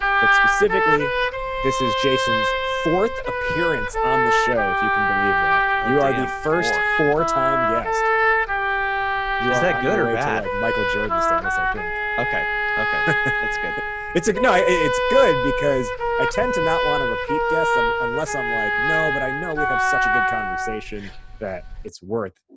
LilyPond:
\new Staff \with { instrumentName = "oboe" } { \time 4/4 \tempo 4 = 92 g'4 a'8 b'8 c''2~ | c''4 b'4 a'4 g'4~ | g'2 gis'4 e'4 | a'4 g'2. |
b'4 e'8 fis'8 gis'2~ | gis'2 b'2~ | b'8 ais'8 b'4. ais'4. | gis'2 fis'2 | }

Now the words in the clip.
But specifically, this is Jason's fourth appearance on the show, if you can believe that. Oh, you are the first four time guest. You is that good or bad? like Michael Jordan status, I think. Okay. Okay. That's good. it's a, no, it's good because I tend to not want to repeat guests unless I'm like, no, but I know we'd have such a good conversation that it's worth